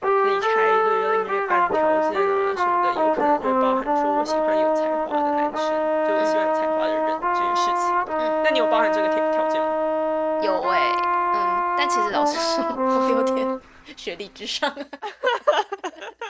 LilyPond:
\new Staff \with { instrumentName = "trombone" } { \time 4/4 \tempo 4 = 141 g'4 a'2 g'8 f'8 | dis'4 g'4 f'4 dis'8 d'8 | c'4 d'4 dis'2 | d'4 dis'2.~ |
dis'4 f'2 dis'4~ | dis'1~ | dis'4 f'2.~ | f'8 d'8 e'4 c'2 | }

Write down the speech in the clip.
自己开对于另一半条件啊什么的，有可能就会包含说我喜欢有才华的男生，就我喜欢有才华的人这件事情。嗯，那你有包含这个条条件吗？有哎、欸，嗯，但其实老实说，我有点学历至上。